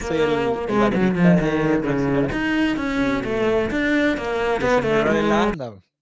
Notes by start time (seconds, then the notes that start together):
0.00 A#3
0.68 G#3
0.94 F#3
1.15 F3
1.40 D#3
1.83 C#3
2.31 D#4
2.77 C#4
3.24 A3
3.70 D4
4.17 A#3
4.61 B3
4.83 A3
5.07 G#3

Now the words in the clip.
soy el, el baterista de Roxinora y, y ese es mi rol en la banda.